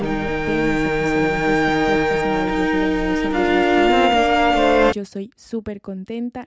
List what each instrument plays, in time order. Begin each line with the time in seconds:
0.00 cello D#3, viola D#4, violin A#4 G5
2.49 cello D#4
3.31 cello D4, viola F4, violin F5
3.90 cello C4
4.12 cello A#3, viola D4
4.53 cello A3, violin C5